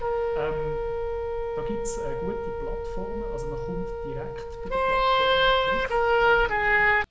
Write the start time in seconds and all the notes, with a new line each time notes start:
0.00 A#4
4.70 C5
5.89 A#4
6.49 G#4